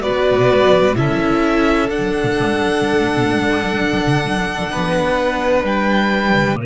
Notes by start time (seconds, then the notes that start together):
0.00 B3 F#4 B4 D5
0.95 C#4 E4 A4 E5
1.89 D4 F#5
4.71 B3 B4
5.63 G3 G5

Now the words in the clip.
was really nervous uh, for some reason, even though I've been competing now for four years. Yeah. Uh, but